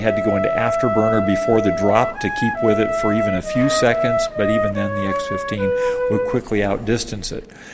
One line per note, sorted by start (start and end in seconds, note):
0.00 2.14 E5
2.14 2.54 G#5
2.54 3.40 E5
3.42 3.85 D#5
3.87 4.30 E5
4.30 4.73 D#5
4.74 5.57 C#5
5.57 6.42 B4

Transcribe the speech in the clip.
had to go into afterburner before the drop to keep with it for even a few seconds, but even then the X 15 would quickly outdistance it.